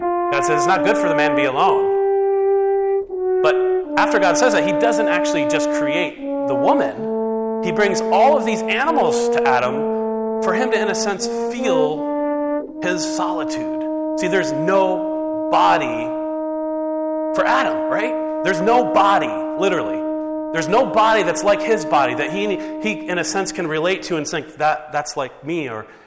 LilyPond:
\new Staff \with { instrumentName = "horn" } { \time 4/4 \tempo 4 = 78 f'4 d'4 g'2 | fis'4 d'2. | cis'4 a2~ a8 ais8~ | ais8 a2 ais8 c'8 d'8~ |
d'8 dis'2.~ dis'8~ | dis'1~ | dis'1~ | dis'1 | }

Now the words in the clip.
God says it's not good for the man to be alone. But after God says that, he doesn't actually just create the woman, he brings all of these animals to Adam for him to, in a sense, feel his solitude. See, there's no body for Adam, right? There's no body, literally. There's no body that's like his body that he, he in a sense, can relate to and think, that, that's like me, or